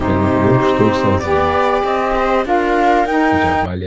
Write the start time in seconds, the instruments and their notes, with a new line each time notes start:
0.00 cello C3, saxophone D#4, viola G4, flute C5
0.61 cello C4
1.19 cello B3, saxophone G4, flute D5, viola D5
1.83 cello C4, flute D#5
2.15 viola C5
2.44 cello D4, saxophone F4, viola A#4, flute F5
3.05 cello D#4, saxophone D#4, flute G5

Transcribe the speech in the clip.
vendo que não estou sozinho. Já vale